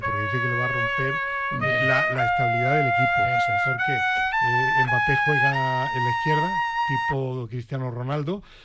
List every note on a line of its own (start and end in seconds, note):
0.01 1.60 C#5
1.60 2.14 D#5
2.17 3.78 F5
3.78 4.32 F#5
4.32 4.86 A5
4.86 5.52 G#5
5.52 7.14 A#5